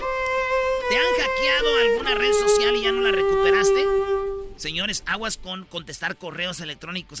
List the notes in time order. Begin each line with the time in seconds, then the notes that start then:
0.00 C5
0.81 B4
1.22 C5
1.60 A#4
2.04 G#4
2.82 G4